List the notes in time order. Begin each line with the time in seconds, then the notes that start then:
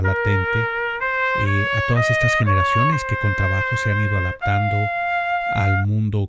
0.03 A#4
1.00 C5
1.45 C#5
1.95 D#5
2.45 C#5
2.92 C5
4.41 F5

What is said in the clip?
latente, eh, a todas estas generaciones que con trabajo se han ido adaptando al mundo